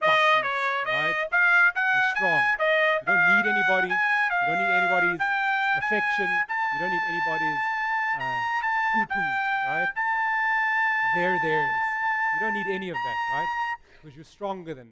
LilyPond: \new Staff \with { instrumentName = "trumpet" } { \time 4/4 \tempo 4 = 139 dis''4 cis''4 dis''4 f''4 | fis''4 gis''4 dis''4 f''4 | fis''4 gis''4 f''2 | g''4. gis''4. a''4~ |
a''2. ais''4 | a''4 g''2 a''4~ | a''1~ | a''2 ais''2 | }